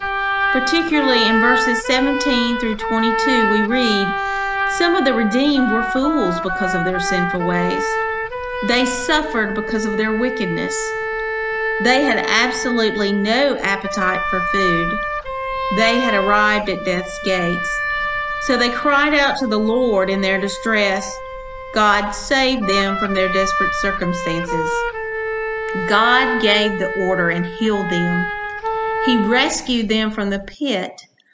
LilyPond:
\new Staff \with { instrumentName = "oboe" } { \time 4/4 \tempo 4 = 65 g'4 a'4 b'4 a'4 | g'2 fis'8 e'8 fis'8 g'8 | a'4 b'4 a'2~ | a'2. d''4~ |
d''8 c''4. d''2~ | d''4 c''2.~ | c''8 d''16 e''16 d''4 c''8 ais'8 a'4~ | a'2 gis'4 a'4 | }